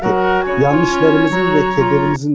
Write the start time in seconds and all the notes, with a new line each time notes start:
0.00 F#3 F#4 A#4 F#5
0.42 C#3 C#5 G#5
0.69 F4
0.87 C#4
1.29 F#3 F#4 A#5
1.77 F4